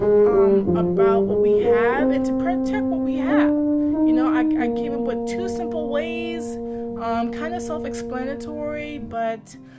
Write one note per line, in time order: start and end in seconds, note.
0.00 0.31 G#3
0.31 0.63 G3
0.66 0.95 F3
0.95 1.28 G3
1.29 1.61 G#3
1.63 1.95 A#3
1.97 3.28 C4
3.28 3.92 D4
3.92 4.57 D#4
4.57 9.14 A#3